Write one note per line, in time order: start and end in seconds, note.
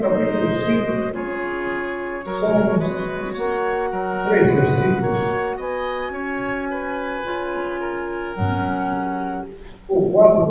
0.00 1.11 G#3
0.00 0.57 D#4
0.00 1.12 C5
0.00 1.13 D#5
0.57 0.85 G#4
0.85 1.12 F#4
1.12 2.23 C#3
1.12 2.22 F4
1.12 2.25 G#4
1.12 3.36 C#5
2.22 2.78 F#3
2.22 7.22 F#4
2.22 2.79 A#4
2.78 3.33 G#3
2.78 3.33 B4
3.33 3.91 A#3
3.33 3.88 C#5
3.33 5.58 F#5
3.91 4.46 F#3
3.91 4.47 A#4
4.46 5.00 G#3
4.46 5.02 B4
5.00 5.56 A#3
5.00 5.56 C#5
5.56 6.09 B3
5.56 6.12 D#5
5.56 8.34 G#5
6.09 7.20 C#4
6.09 6.68 C#5
6.70 7.80 B4
7.24 8.35 C#3
7.24 8.35 F4
7.80 9.47 A#4
8.34 9.46 F#3
8.34 9.49 C#4
8.34 9.45 F#5